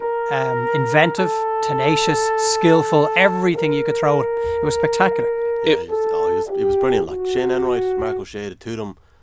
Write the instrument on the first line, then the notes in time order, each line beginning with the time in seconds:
horn
0.00 A#4
1.17 A4
3.54 A#4
5.88 A4
6.48 G4
7.07 F#4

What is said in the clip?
um, inventive, tenacious, skillful, everything you could throw at him. It was spectacular. Yeah, he was, oh, he was, he was brilliant. Like Shane Enright, Mark O'Shea, the two of them